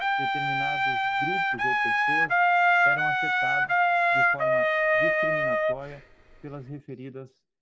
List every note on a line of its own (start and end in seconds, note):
0.00 1.57 G5
1.58 2.27 G#5
2.29 2.97 F5
2.97 3.66 F#5
3.68 4.38 F5
4.39 5.78 D#5